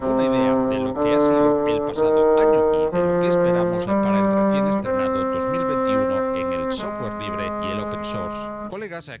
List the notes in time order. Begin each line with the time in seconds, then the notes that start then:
0.00 C3
0.94 D3
1.95 D#3
2.91 F3
3.86 G3
4.83 C4
6.77 G#3